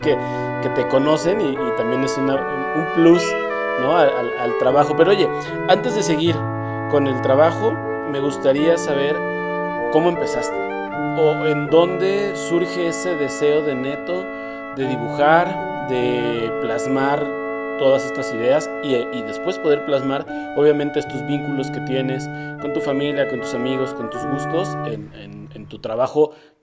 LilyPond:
<<
  \new Staff \with { instrumentName = "trumpet" } { \time 4/4 \tempo 4 = 77 b'2 cis''4 d''4 | e''8 d''8 cis''4 b'2 | a'2. d''4~ | d''4 e''8 f''16 g''16 f''4 e''4~ |
e''2. fis''4~ | fis''4 e''2.~ | e''2 fis''2~ | fis''4 e''4.~ e''16 d''4~ d''16 | }
  \new Staff \with { instrumentName = "horn" } { \time 4/4 fis'4. gis'8 a'2 | b'4. a'4. gis'4 | e'2. a'4~ | a'8 f'8 ais'4 a'2~ |
a'1~ | a'1~ | a'1~ | a'1 | }
  \new Staff \with { instrumentName = "trombone" } { \time 4/4 d'2 e'4 fis'4 | e'4. fis'16 g'16 fis'4 e'8 d'8 | cis'2. d'4~ | d'2. cis'4~ |
cis'2. d'4~ | d'4 cis'2.~ | cis'2 d'2~ | d'2 cis'4 fis'4 | }
  \new Staff \with { instrumentName = "tuba" } { \time 4/4 b,4 b4 a4 fis4 | gis4 a4 d4 e4 | a,2 a8 g8 f4~ | f8 ais8 a8 g8 d4 a4~ |
a2. d8 e8 | fis8 d8 a2.~ | a2 d'4 d4~ | d4 a2 d4 | }
>>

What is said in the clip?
que, que te conocen y, y también es una, un plus, ¿no? Al, al trabajo. Pero oye, antes de seguir con el trabajo, me gustaría saber cómo empezaste o en dónde surge ese deseo de neto de dibujar, de plasmar todas estas ideas y, y, después poder plasmar, obviamente, estos vínculos que tienes con tu familia, con tus amigos, con tus gustos, en, en, tu trabajo